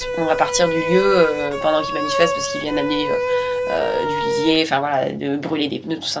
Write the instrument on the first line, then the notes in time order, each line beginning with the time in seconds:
violin
0.00 B4
1.51 C#5
2.67 B4
3.78 A#4